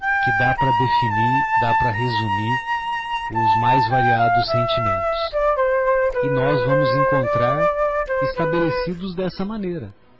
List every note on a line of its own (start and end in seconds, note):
0.00 0.56 G5
0.57 1.10 A#5
1.10 1.92 A5
1.92 3.31 A#5
3.34 3.89 A5
3.90 4.18 G5
4.18 4.45 F5
4.46 5.30 E5
5.32 5.56 D5
5.56 6.12 C5
6.13 6.68 B4
6.68 7.23 C5
7.23 8.06 D5
8.07 8.34 C5
8.35 8.90 B4